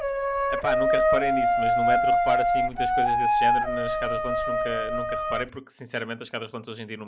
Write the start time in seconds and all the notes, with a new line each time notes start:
0.00 C#5
0.63 D#5
1.19 F5
2.75 F#5
3.04 G#5
3.64 D#5